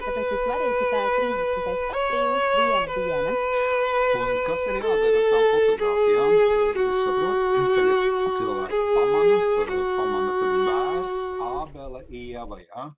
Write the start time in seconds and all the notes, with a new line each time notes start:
0.00 B4
1.93 C#5
2.87 B4
4.81 A4
5.79 G#4
6.75 F#4
8.70 G#4
9.68 F#4